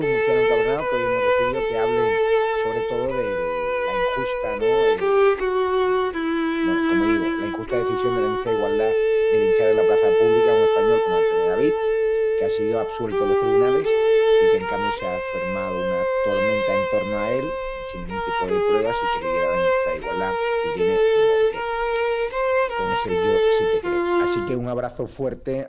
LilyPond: \new Staff \with { instrumentName = "violin" } { \time 4/4 \tempo 4 = 78 a'4 b'4 a'2 | b'2 a'8 g'8 fis'4 | e'2 fis'4 a'4~ | a'1~ |
a'4 g'4 a'4 ais'8 c''8~ | c''2.~ c''8 ais'8 | gis'8 ais'8 c''4 ais'4 a'4 | ais'4 c''8 ais'8 a'4 f'4 | }